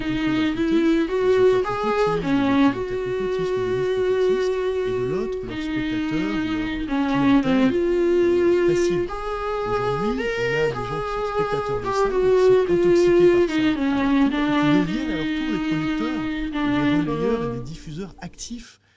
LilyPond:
\new Staff \with { instrumentName = "viola" } { \time 4/4 \tempo 4 = 109 dis'4 e'4 fis'4 gis'4 | cis'4 fis'2.~ | fis'2 dis'2~ | dis'8 cis'4 c'8 f'2~ |
f'8 gis'2 ais'4 gis'8~ | gis'4. g'8 fis'4 f'4~ | f'8 dis'8 cis'4 d'4 dis'4~ | dis'2 d'4 ais4 | }